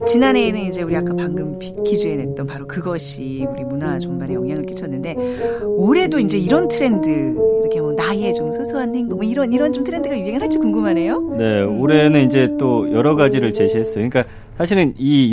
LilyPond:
\new Staff \with { instrumentName = "tuba" } { \time 4/4 \tempo 4 = 137 ais8 gis8 fis4 f4 fis4 | gis4 cis2~ cis8. cis'16~ | cis'8. f4 fis2 b16~ | b16 ais8 gis4 dis4 ais4 dis'16~ |
dis'8. a2 ais4~ ais16~ | ais8. fis4 b4 cis'4 dis'16~ | dis'8. e'4 cis'4~ cis'16 d'4~ | d'2 gis4 a4 | }